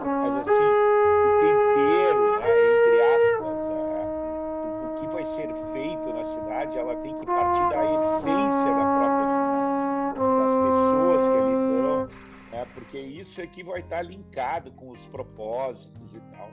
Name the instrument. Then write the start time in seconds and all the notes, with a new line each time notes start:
trombone
0.00 C#4
0.46 G#4
2.44 A#4
3.39 D#4
7.26 F4
7.74 D#4
8.22 C#4
10.15 C4